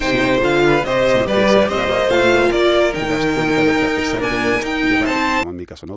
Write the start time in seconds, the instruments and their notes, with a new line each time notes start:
0.00 cello C3, viola D#4, violin C5 G5
0.39 cello D3, viola F4, violin F5
0.66 violin B4
0.84 cello C3, viola G4, violin C5 D#5
1.26 cello G3, violin B4 D5
1.68 cello C4, violin C5 D#5
1.88 cello A#3
2.07 cello A3, viola F4, violin F5
2.49 cello A#3, violin A#4 D5
2.92 cello D#3, viola D#4, violin G5
3.76 cello D#4
4.18 viola A#3, cello D4, violin G#5
4.60 viola D#4, cello D#4, violin G5
5.04 cello C4, violin C5 A5